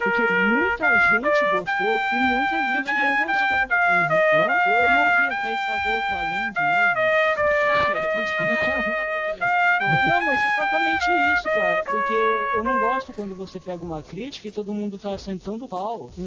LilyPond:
\new Staff \with { instrumentName = "trumpet" } { \time 4/4 \tempo 4 = 147 ais'2 f''4 d''4 | g''2. gis''4 | g''4 f''4 dis''4 f''4~ | f''4 g''2. |
f''4 dis''4 d''4. dis''8~ | dis''2. f''4 | g''4 gis''4 g''4 f''4 | dis''4 cis''2 c''4 | }